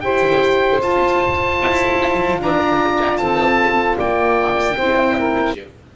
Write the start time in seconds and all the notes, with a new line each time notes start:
0.00 E4 G4 C5 G5
0.81 F4 A5
1.61 E4
2.39 D4 D5 A#5
3.17 C4 A4 A5
3.96 A#3 D5 G5
4.76 C4 E4 C5
5.18 A#4